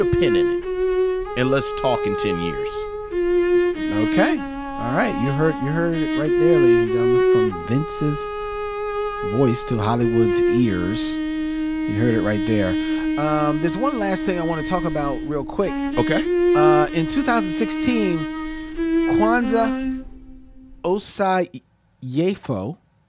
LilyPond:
\new Staff \with { instrumentName = "viola" } { \time 4/4 \tempo 4 = 96 f'4 fis'4 gis'2~ | gis'4 f'4 dis'4 cis'4~ | cis'4. dis'8 f'4 fis'4 | gis'1 |
f'4 dis'2.~ | dis'1~ | dis'4 cis'8 dis'8 f'4 dis'4~ | dis'2 e'4 c'4 | }